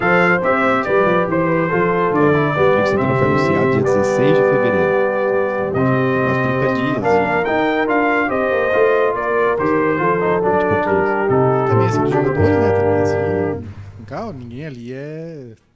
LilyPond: <<
  \new Staff \with { instrumentName = "trumpet" } { \time 4/4 \tempo 4 = 141 f''4 e''4 d''4 c''4~ | c''4 d''2 e''4~ | e''4 d''2.~ | d''4. dis''2~ dis''8~ |
dis''8 f''4 g''4 f''4 dis''8~ | dis''4. d''4 c''4.~ | c''8 d''4 ais'4 a'4.~ | a'8 g'2.~ g'8 | }
  \new Staff \with { instrumentName = "horn" } { \time 4/4 c''2 b'4 c''8 b'8 | a'2 g'2~ | g'1~ | g'1~ |
g'8 ais'2. c''8~ | c''4. ais'2 a'8~ | a'4. g'2~ g'8 | fis'4 d'2. | }
  \new Staff \with { instrumentName = "trombone" } { \time 4/4 a'4 g'2. | f'4. e'8 b4 c'4~ | c'4 b2.~ | b4. c'2~ c'8~ |
c'8 d'4 dis'4 f'4 g'8~ | g'8 f'2 g'4 f'8 | dis'8 d'2 dis'4 c'8 | a8 d'16 c'16 ais2. | }
  \new Staff \with { instrumentName = "tuba" } { \time 4/4 f4 c'4 g8 f8 e4 | f4 d4 g4 c8 d8 | e8 c8 g2.~ | g4. c2 c'8~ |
c'8 ais4 dis'4 d'4 c'8 | ais8 a4 ais4 dis4 f8~ | f8 fis4 g4 c4 a,8 | d4 g,2. | }
>>